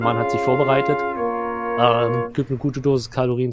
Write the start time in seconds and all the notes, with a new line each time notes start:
0.00 C#4 F4 G#4 F5
1.16 A#3 A#4 C#5